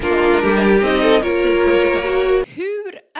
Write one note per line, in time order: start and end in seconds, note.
0.01 0.42 A#3
0.01 0.80 D4
0.01 0.41 F4
0.01 0.82 A#4
0.41 0.81 G3
0.41 1.02 G4
0.80 1.22 C4
0.80 1.20 D#4
0.80 1.22 D#5
1.02 1.20 A4
1.20 2.44 A#3
1.20 2.03 F4
1.20 2.42 A#4
1.20 2.44 C#5
2.03 2.44 F#4